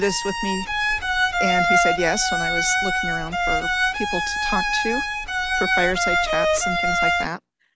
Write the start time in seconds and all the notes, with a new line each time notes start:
0.00 A#5
0.67 G#5
1.01 F#5
1.32 F5
1.97 F#5
3.31 F5
3.61 F#5
3.94 G#5
5.27 F#5
5.94 F5
6.26 D#5
6.60 F5